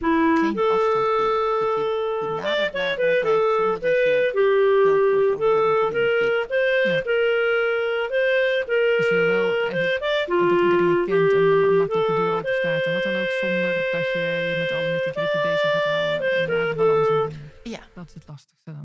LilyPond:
\new Staff \with { instrumentName = "clarinet" } { \time 4/4 \tempo 4 = 111 e'4 a'2.~ | a'8 d''8 cis''8 b'8 a'4 b'4 | g'2 a'4 ais'4 | c''4 ais'2 c''4 |
ais'2 c''8 d''8 f'4~ | f'8 g'4. a'4 c''4~ | c''1 | d''2 c''8 ais'8 a'4 | }